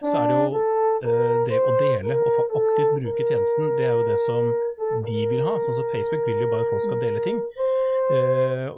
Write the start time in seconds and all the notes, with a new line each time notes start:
0.01 D4
0.51 A4
1.04 A#4
1.49 C5
2.02 A#4
2.49 A4
3.04 A#4
4.78 A4
5.04 A#4
7.55 C5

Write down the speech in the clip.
så er det jo det å dele og aktivt bruke tjenesten, det er jo det som de vil ha. Sånn som Facebook vil jo bare at folk skal dele ting. Eh,